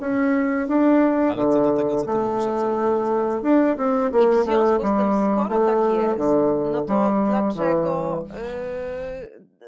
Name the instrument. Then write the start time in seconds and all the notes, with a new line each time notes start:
bassoon
0.00 C#4
0.67 D4
1.35 D3
2.06 A3
3.42 D4
3.76 C4
4.12 A#3
4.45 A3
4.82 G3
5.48 A3
6.16 D3
6.87 G3
7.54 E3